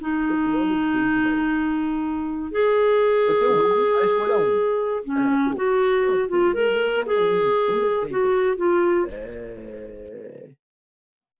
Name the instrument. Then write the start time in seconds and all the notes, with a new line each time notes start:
clarinet
0.00 D#4
2.51 G#4
5.03 C#4
5.56 F#4
6.28 F4
6.53 A#4
7.05 G#4
8.10 F#4
8.56 F4